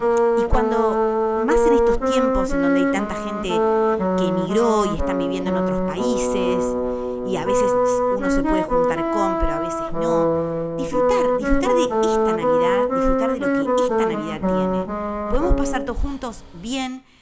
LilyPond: \new Staff \with { instrumentName = "bassoon" } { \time 4/4 \tempo 4 = 121 ais4 a2 ais4 | c'4 cis'4 gis4 a4 | fis4 gis4 cis4 fis4 | b,2. b4~ |
b8 cis'8 dis'8 b8 e'2 | e2 b4 cis'8 b8 | a4 b4 c'4 cis'8 b8 | a8 gis8 fis4 gis4 cis4 | }